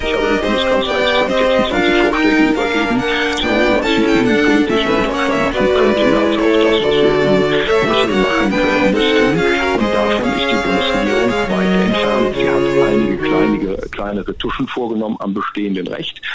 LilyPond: <<
  \new Staff \with { instrumentName = "violin" } { \time 4/4 \tempo 4 = 141 dis''2 g''4 dis''4 | f''4 g''4 f''4 fis''4 | g''4 a''8 g''8 fis''4 e''4 | fis''8 e''8 d''2 cis''4 |
d''2 e''4 fis''4 | g''4 fis''4 f''4 dis''4 | f''2 fis''8 f''8 dis''4~ | dis''4 cis''2 ais'4 | }
  \new Staff \with { instrumentName = "violin" } { \time 4/4 ais'4 c''4 d''4 c''4 | ais'1 | d''4 a'2~ a'8 b'8 | cis''4 b'2 a'4~ |
a'2 cis''8 b'8 cis''4 | b'4 a'4 gis'8 ais'8 c''4 | cis''1 | c''4 gis'2 fis'4 | }
  \new Staff \with { instrumentName = "viola" } { \time 4/4 g'1 | f'4 dis'4 d'2~ | d'4 e'4 d'4 cis'4~ | cis'4 fis'4 e'2 |
fis'2 a'8 g'8 fis'8 e'8 | d'4 dis'4 f'8 fis'8 gis'4~ | gis'2 fis'8 gis'8 ais'4 | gis'8 fis'8 f'2 dis'4 | }
  \new Staff \with { instrumentName = "cello" } { \time 4/4 dis'8 d'8 c'4 b4 c'4 | d'4 dis'4 ais2 | b4 cis'4 d'4 a4 | ais4 b8 a8 gis4 a4 |
d2 a4 ais4 | b4 c'4 cis'4 gis4 | cis'4 c'4 ais8 gis8 fis4 | gis4 cis2 dis4 | }
>>